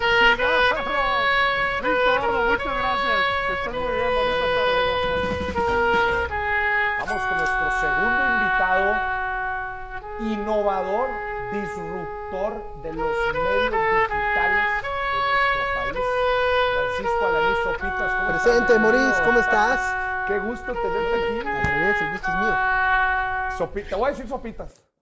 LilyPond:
\new Staff \with { instrumentName = "oboe" } { \time 4/4 \tempo 4 = 81 ais'8 b'8 cis''4. b'8 ais'8 cis''8~ | cis''4 b'2~ b'8 ais'8~ | ais'8 gis'4 fis'2~ fis'8~ | fis'4. gis'2~ gis'8~ |
gis'4. ais'8 b'8 a'8 gis'4 | cis''4. b'4. ais'4 | fis'1 | ais'4 gis'4 fis'2 | }